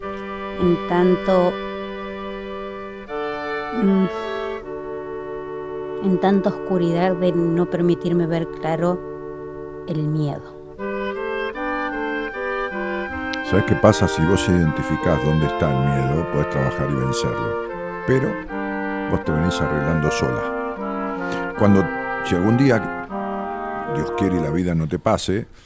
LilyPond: <<
  \new Staff \with { instrumentName = "flute" } { \time 4/4 \tempo 4 = 78 d''1 | fis''4 e''4 d''2~ | d''1~ | d''2. g''4~ |
g''1 | f''4 dis''4 d''4 c''4 | ais'4 c''4 d''4 ais'4~ | ais'4 gis'4 g'4 f'4 | }
  \new Staff \with { instrumentName = "oboe" } { \time 4/4 b'1 | d''4 cis''4 a'2~ | a'1~ | a'2 b'8 c''8 d''8 c''8 |
d''8 b'8 c''4 ais'4 c''4~ | c''4 a'4 ais'4 a'4 | g'4 f'2 e'8 f'8 | g'4. f'8 dis'2 | }
  \new Staff \with { instrumentName = "clarinet" } { \time 4/4 g'1 | a'4. g'8 fis'2~ | fis'1~ | fis'2 g'4 d'4 |
g'8 f'8 dis'8 f'8 g'8 f'8 dis'4 | f'2.~ f'8 dis'8 | d'4 c'4 ais8 c'8 cis'4 | c'2 ais2 | }
  \new Staff \with { instrumentName = "bassoon" } { \time 4/4 g1 | d4 a4 d2~ | d1~ | d2 g8 a8 b8 a8 |
b8 g8 c'8 d'8 dis'8 d'8 c'8 ais8 | a4 f4 ais4 f4 | g4 a4 ais4 g8 f8 | e8 c8 f4 g8 gis8 ais4 | }
>>